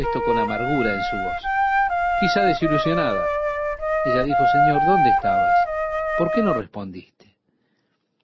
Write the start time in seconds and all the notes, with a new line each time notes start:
0.02 A#4
0.47 F5
1.42 G5
1.89 F5
2.60 D#5
2.83 D5
3.78 D#5
4.28 F5
4.73 G5
5.22 F5
5.65 D#5